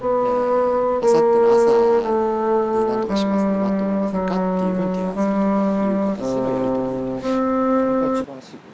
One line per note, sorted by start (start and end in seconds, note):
0.00 1.01 B3
1.01 2.02 A#3
2.02 3.05 A3
3.08 4.11 G3
4.11 5.14 F#3
5.14 6.17 G3
6.18 7.21 C3
7.21 8.24 C4